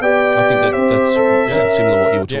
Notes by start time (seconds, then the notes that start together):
0.00 B3 G4 D5 G5
0.72 C4 C5 E5
1.14 A4
1.51 C#4 A#4 E5